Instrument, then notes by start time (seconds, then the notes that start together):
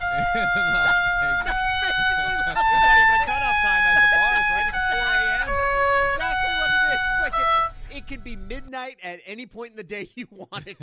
oboe
0.00 F5
1.44 F#5
2.54 A5
3.27 G#5
4.72 F#5
5.46 C#5
6.19 F#5
7.32 E5